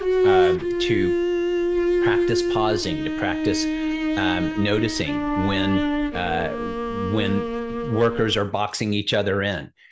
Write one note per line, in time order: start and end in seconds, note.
0.00 0.56 F#4
0.61 2.82 F4
2.82 5.04 D#4
5.06 6.12 D4
6.12 8.34 A#3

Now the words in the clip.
um, to practice pausing, to practice um, noticing when uh, when workers are boxing each other in,